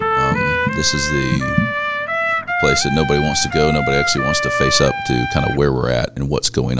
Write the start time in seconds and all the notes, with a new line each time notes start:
0.00 A4
0.34 B4
0.68 C5
1.40 D5
2.07 E5
2.47 F5
2.80 G5
3.50 F5
4.17 D5
4.86 G5